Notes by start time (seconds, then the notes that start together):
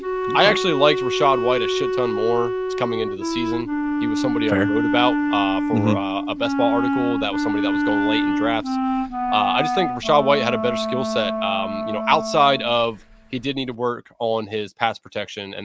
0.00 F#4
3.17 E4
3.64 D4
6.37 C#4
7.28 D4
8.62 C4
9.08 B3
10.02 A3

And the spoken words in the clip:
Okay. I actually liked Rachaad White a shit ton more It's coming into the season. He was somebody Fair. I wrote about uh, for mm-hmm. uh, a best ball article. That was somebody that was going late in drafts. Uh, I just think Rachaad White had a better skill set. Um, you know, outside of he did need to work on his pass protection, and